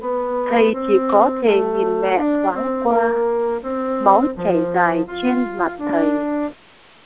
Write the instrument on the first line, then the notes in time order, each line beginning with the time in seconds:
bassoon
0.00 B3
0.72 C4
1.46 A3
2.16 D4
2.53 C4
2.88 A#3
3.61 C4
4.36 F3
5.06 F4
5.78 D4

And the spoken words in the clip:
Thầy chỉ có thể nhìn mẹ thoáng qua, máu chảy dài trên mặt thầy.